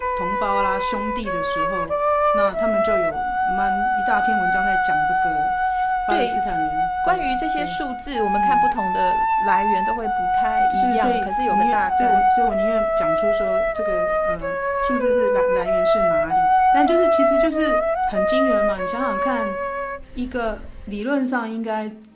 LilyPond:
\new Staff \with { instrumentName = "flute" } { \time 4/4 \tempo 4 = 96 b'2 cis''4 d''4 | e''4 fis''2.~ | fis''1~ | fis''4 gis''4 a''2 |
fis''2 gis''4 fis''4 | e''2 dis''4 cis''4 | b'4 e''4 fis''4 e''4 | dis''8 e''16 fis''16 dis''4 cis''2 | }